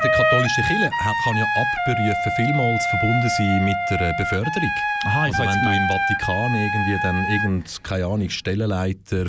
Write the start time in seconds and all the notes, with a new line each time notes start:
0.00 D#5
0.44 G#5
0.91 A#5
1.32 G#5
1.76 F5
4.42 G#5
5.32 G5
6.20 G#5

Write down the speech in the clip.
der katholischen Kirche kann ja Abberufen vielmals verbunden sein mit der äh, Beförderung. Aha, ich also wenn du im Vatikan irgendwie dann irgend, keine Ahnung, Stellenleiter